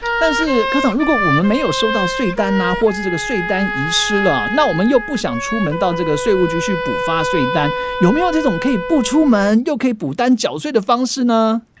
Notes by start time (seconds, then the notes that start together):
0.02 A#4
0.46 C5
0.99 D5
1.42 C5
2.36 A#4
2.85 G#4
5.24 C#5
5.70 B4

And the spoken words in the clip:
但是科长，如果我们没有收到税单呐，或是这个税单遗失了，那我们又不想出门到这个税务局去补发税单，有没有这种可以不出门又可以补单缴税的方式呢？